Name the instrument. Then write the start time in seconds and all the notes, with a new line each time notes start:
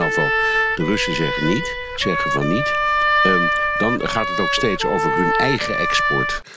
oboe
0.00 A4
0.78 B4
2.00 C#5
2.40 D5
3.99 C#5
4.79 A4
5.59 D5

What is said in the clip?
geval, de Russen zeggen niet, zeggen van niet. Um, dan gaat het ook steeds over hun eigen export